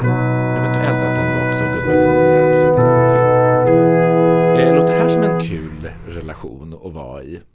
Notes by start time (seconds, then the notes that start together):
0.00 B2 F#3 D#4 B4
1.82 D#3 B3 F#4
2.76 B2 E4 A4
3.20 D#4
3.64 E3 E4 G#4